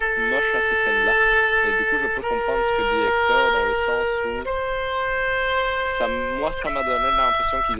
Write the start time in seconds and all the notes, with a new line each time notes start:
0.00 A4
2.22 A#4
4.45 C5
6.65 E5